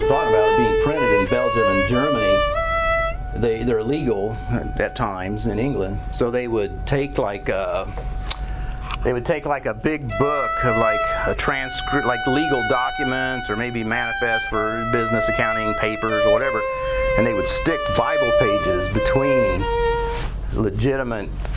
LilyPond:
\new Staff \with { instrumentName = "violin" } { \time 4/4 \tempo 4 = 95 a'4. b'8 cis''4 d''4 | e''4 fis''2.~ | fis''1~ | fis''1 |
e''2 fis''2~ | fis''2 g''4 e''4~ | e''4. d''8 c''2 | d''2 c''4 ais'4 | }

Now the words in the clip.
we're talking about, are being printed in Belgium and Germany. They they're illegal at, times in England. So they would take like. Uh, they would take like a big book of like a transcript, like legal documents or maybe manifests for business accounting papers or whatever, and they would stick Bible pages between legitimate